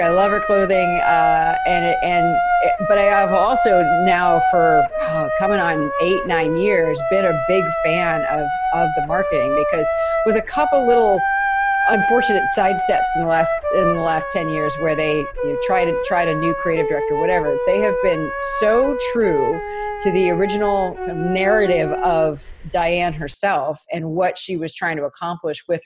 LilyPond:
\new Staff \with { instrumentName = "flute" } { \time 4/4 \tempo 4 = 86 dis''4 f''4 fis''4 f''4 | dis''4 f''4 fis''8 f''8 dis''4 | cis''4 b'4 e''2 | fis''4 d''4 e''4 fis''4 |
g''2 fis''4 e''8 d''8 | cis''2 b'4 cis''4 | a'4 b'4 cis''4 b'8 a'8 | gis'2 fis'2 | }